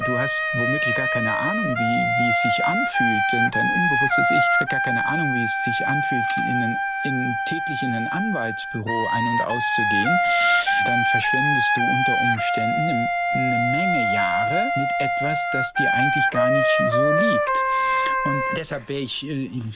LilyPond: \new Staff \with { instrumentName = "trumpet" } { \time 4/4 \tempo 4 = 103 dis''2. f''4~ | f''4 g''4 gis''4 f''4 | g''1~ | g''2.~ g''16 ais''8.~ |
ais''16 gis''4 f''4 g''4 gis''8.~ | gis''16 g''4 f''2~ f''8.~ | f''2. g''4 | dis''4 d''4 c''2 | }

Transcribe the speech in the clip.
Du hast womöglich gar keine Ahnung, wie, wie es sich anfühlt. Denn dein unbewusstes Ich hat gar keine Ahnung, wie es sich anfühlt, in, ein, in täglich in ein Anwaltsbüro ein- und auszugehen. Dann verschwendest du unter Umständen im eine Menge Jahre mit etwas, das dir eigentlich gar nicht so liegt. Und deshalb wäre ich äh,